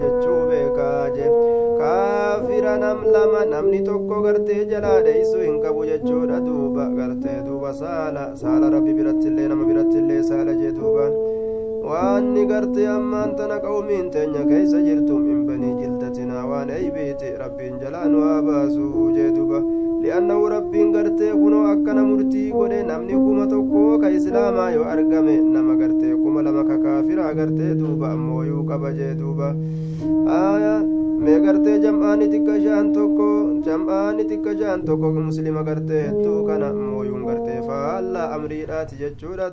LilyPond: \new Staff \with { instrumentName = "tuba" } { \time 4/4 \tempo 4 = 50 b4 ais4 b8 a8 g8 gis8 | a4 b4 cis'4 dis'4 | e'4 a4 b4 cis'4 | d'4 b4 cis'4 d'8. e'16~ |
e'8. f'8 e'8 d'8 c'8 ais8 c'8 d'16~ | d'16 ais8 dis'2 dis4~ dis16~ | dis4 dis'4 d'2 | dis'4 dis4 gis4 ais4 | }